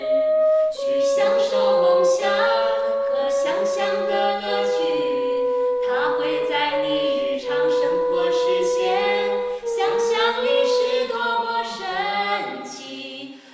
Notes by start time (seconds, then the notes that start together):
0.00 D#5
0.75 C#5
1.49 C5
2.19 C#5
4.46 B4
6.68 C#5
7.42 B4
9.62 A#4
10.35 B4